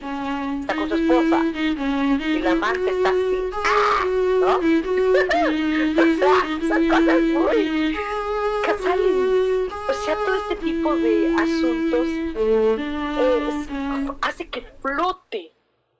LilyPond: \new Staff \with { instrumentName = "viola" } { \time 4/4 \tempo 4 = 136 cis'4. dis'8 e'4. dis'8 | cis'4 dis'8 e'8 fis'2 | gis'4 fis'4. e'8 fis'4 | dis'4. e'8 fis'8 dis'8 e'4~ |
e'4 dis'4 gis'2 | fis'2 gis'2 | e'1 | a4 d'2 cis'4 | }